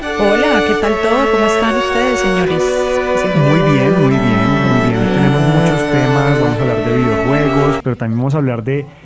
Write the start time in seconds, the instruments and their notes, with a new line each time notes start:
0.00 cello D4, viola A4, violin D5 F#5
0.82 cello A3, violin C#5 E5
1.64 cello A#3, viola F#4, violin F#5
2.46 cello B3, violin B4 D5
3.31 cello G3, viola G4
4.10 viola C#4, violin A4 E5
4.90 cello F#3, viola D4, violin F#5
5.36 cello E3
5.77 cello D3
6.58 cello A3, violin E5
6.99 viola C#4
7.42 cello A#3, violin G4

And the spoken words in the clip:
Hola, ¿qué tal todo? ¿Cómo están ustedes, señores y señoritas? Muy bien, muy bien, muy bien. Hoy bien. tenemos muchos temas, vamos a hablar de videojuegos, pero también vamos a hablar de,